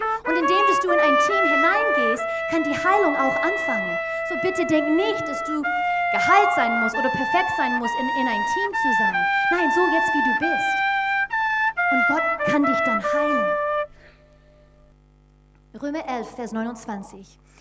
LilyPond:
\new Staff \with { instrumentName = "trumpet" } { \time 4/4 \tempo 4 = 138 a'8 b'8 cis''4 d''4 e''4 | d''4 e''2.~ | e''1~ | e''4 f''2. |
a''2 ais''2 | a''4 g''4 a''2 | g''2 a''4 f''4 | e''8 d''8 e''4 d''2 | }